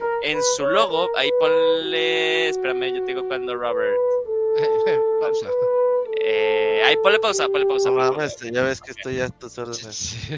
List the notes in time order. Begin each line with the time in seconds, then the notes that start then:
0.00 A#4
0.32 B4
0.58 C#5
0.89 A#4
1.21 B4
1.81 F#4
3.65 B4
4.25 A4
5.45 B4
6.05 A4
7.30 G4